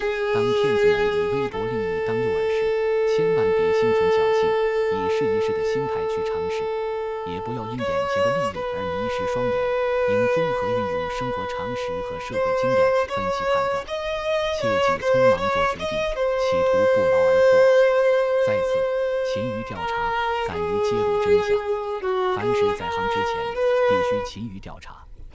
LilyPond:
\new Staff \with { instrumentName = "violin" } { \time 4/4 \tempo 4 = 79 gis'2 a'2~ | a'1~ | a'2~ a'16 cis''4 b'8.~ | b'1~ |
b'16 c''4 cis''4 dis''4 cis''8 c''16~ | c''16 cis''8 dis''8 c''2~ c''8.~ | c''2 ais'4 gis'4~ | gis'4 fis'8 gis'8 ais'4 b'4 | }